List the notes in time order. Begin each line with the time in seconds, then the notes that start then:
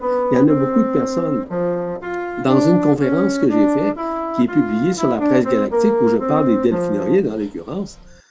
0.00 B3
0.46 C4
1.49 F3
2.01 F4
2.47 D4
2.99 C#4
3.48 D4
3.95 E4
4.47 F4
4.96 E4
5.18 D4
5.43 C4
5.70 A#3
6.18 C4
6.70 F3